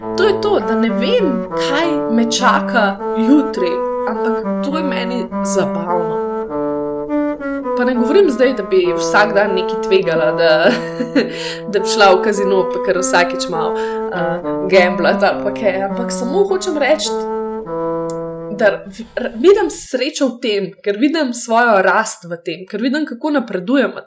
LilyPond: \new Staff \with { instrumentName = "bassoon" } { \time 4/4 \tempo 4 = 102 a,4 a8 g8 fis8 e8 d4 | g4 a4 b4 a8 g8 | fis4 g4 a4 d4 | d'8 cis'8 b8 a8 gis4 e4 |
a4 e2. | a4 b4 c'4 a4 | f8 d8 g4 c4 fis4 | gis4 a4 e2 | }